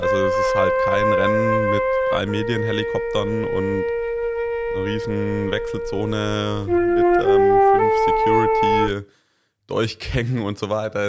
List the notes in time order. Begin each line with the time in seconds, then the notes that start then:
0.00 C5
2.21 A#4
6.66 F4
7.23 G4
7.78 A4